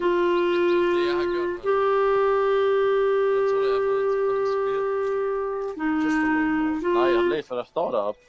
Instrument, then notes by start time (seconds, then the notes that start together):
clarinet
0.00 F4
1.63 G4
5.76 D#4
6.81 F4